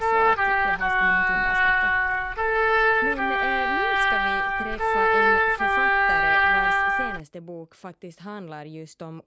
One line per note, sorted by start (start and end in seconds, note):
0.00 0.36 A4
0.36 0.76 G4
0.80 2.36 F#4
2.36 3.16 A4
3.17 4.77 G4
4.79 5.58 A4
5.58 7.18 G4